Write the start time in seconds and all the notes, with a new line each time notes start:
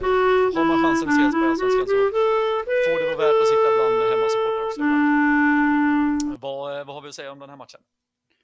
0.01 F#4
0.52 E4
1.05 D4
1.31 E4
1.57 F#4
1.85 G4
2.11 A4
2.66 B4
3.17 A4
4.76 D4